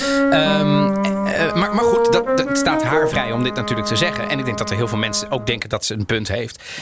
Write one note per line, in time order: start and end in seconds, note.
0.00 0.44 C#4
0.44 1.33 G3
1.37 1.78 G#3
1.78 2.23 A#3
2.25 2.44 C4
2.44 2.67 C#4
2.69 2.90 D#4
2.90 3.11 D#3
3.11 5.57 G#3